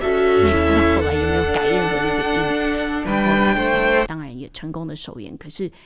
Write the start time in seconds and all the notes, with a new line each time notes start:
0.00 C#4 F#4 A4 E5
0.51 E4
1.00 D4 F#5
3.04 G3 B4 G5
3.56 A3 C5